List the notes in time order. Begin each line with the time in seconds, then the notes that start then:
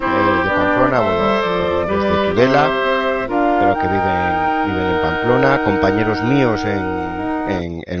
0.00 C4 E4 G4 C5
0.46 B3 D4 D5
0.91 A3 A4 C5 E5
1.17 G3
1.41 F3 D5
1.87 G3 G4 B4
2.34 C3 C5 E5
2.82 C4
3.26 D4 F4 A#4 F5
3.73 D#4 G5
4.67 D#3 F#5
7.16 D#4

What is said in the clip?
eh, de Pamplona, bueno, oriundos de Tudela. Pero que viven, viven en Pamplona, compañeros míos en, en,